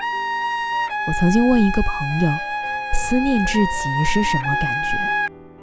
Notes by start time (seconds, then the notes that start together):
0.00 A#5
0.89 G#5
3.53 A#5
4.42 G#5